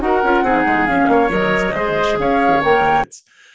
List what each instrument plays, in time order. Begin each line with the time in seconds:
0.00 bassoon D#4, clarinet F#4, oboe A#4, flute F#5
0.23 bassoon C#4, clarinet F4
0.42 bassoon C4, clarinet D#4, oboe G#4
0.66 bassoon G#3
0.86 bassoon C#4, clarinet C#4, flute F5
1.08 bassoon A#3, oboe C#5
1.29 bassoon F#3, clarinet A#4, flute D#5
1.74 bassoon G#3, clarinet G#4, oboe C5
2.18 bassoon C#4, oboe C#5, flute F5
2.62 bassoon A#3, clarinet A#4, flute G5